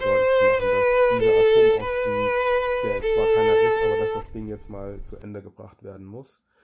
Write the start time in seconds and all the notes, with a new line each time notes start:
0.00 C5
0.60 B4
1.19 A4
1.80 B4
3.02 A4